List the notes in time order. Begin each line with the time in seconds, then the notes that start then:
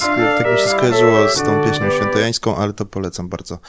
0.00 D4 F4 E5 F5
0.18 A4 D5
0.43 G3 A#4 E5
0.67 E4 F5
0.80 G5
0.89 A3 A4 C#5 E5
1.14 G4
1.34 D3 F#4 A4 D5
1.80 B3 G4 B4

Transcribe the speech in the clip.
tak mi się skojarzyło z tą pieśnią świętojańską, ale to polecam bardzo.